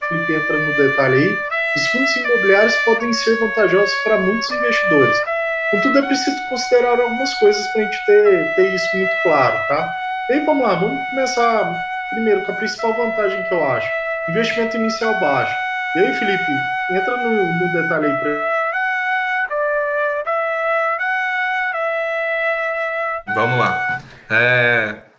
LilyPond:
\new Staff \with { instrumentName = "trumpet" } { \time 4/4 \tempo 4 = 80 d''2 e''4 d''4 | cis''2 d''4 e''4 | fis''2. e''4~ | e''4 fis''2.~ |
fis''4 e''2. | fis''1 | e''4 fis''4 d''4 e''4 | fis''4 e''2 fis''4 | }